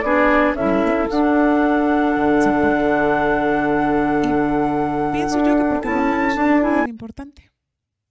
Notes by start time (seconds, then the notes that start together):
0.00 B3 D4 G#4 D5
0.54 C#4 E4 A4 E5
1.10 D4 F#5
2.16 D3
5.29 D4
5.81 C#4 E4 A5
6.33 D4
6.61 E4 G#5